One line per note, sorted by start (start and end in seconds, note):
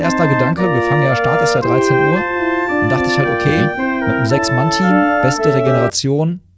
0.00 0.56 C4
0.00 0.55 D#4
0.00 0.55 C5
0.00 0.54 A5
0.56 1.62 A#3
0.56 1.09 F4
0.56 1.61 D5
0.56 1.09 A#5
1.09 1.62 A#4
1.09 1.62 F5
1.61 2.16 E4
1.61 2.15 G4
1.61 2.68 C5
1.61 2.15 G5
2.15 3.76 F4
2.15 2.38 F4
2.15 3.22 A5
2.38 2.65 E4
2.68 2.95 D4
2.68 3.75 D5
2.95 3.22 C4
3.23 3.76 A#3
3.23 4.30 G5
3.76 4.30 C4
3.76 4.82 E4
3.76 4.01 C5
4.01 4.28 A#4
4.29 4.86 C#4
4.29 5.63 A4
4.29 4.81 A5
4.81 5.35 D4
4.81 5.36 D4
4.81 5.35 F5
5.36 5.89 A3
5.36 5.90 C#4
5.36 5.90 E5
5.65 5.90 G4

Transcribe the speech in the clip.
erster Gedanke, wir fangen ja, Start ist ja 13 Uhr. Dann dachte ich halt, okay, mhm. mit einem Sechs-Mann-Team, beste Regeneration,